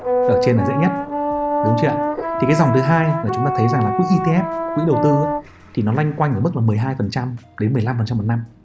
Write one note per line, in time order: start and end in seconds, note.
0.00 0.55 B3
0.55 1.08 C#4
1.08 2.17 D4
2.18 3.27 E4
3.27 4.34 F#4
4.34 4.89 E4
4.89 5.43 D4